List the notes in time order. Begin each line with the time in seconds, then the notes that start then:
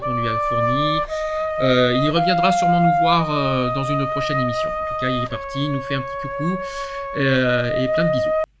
0.00 D5
1.08 D#5
2.14 F5
3.17 D#5
5.29 C#5
7.42 D#5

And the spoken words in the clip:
qu'on lui a fourni. Euh, il reviendra sûrement nous voir euh, dans une prochaine émission. En tout cas, il est parti, il nous fait un petit coucou euh, et plein de bisous.